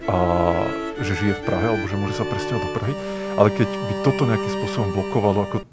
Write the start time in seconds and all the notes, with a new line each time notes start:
0.00 C#4 E4 A4 E5
0.95 D4 F#5
1.41 E4 G5
1.88 D3 F#4 D5 A5
2.82 G3 G4 A#5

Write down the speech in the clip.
a že žije v Prahe alebo že môže sa presťahovať do Prahy. Ale keď by toto nejakým spôsobom blokovalo ako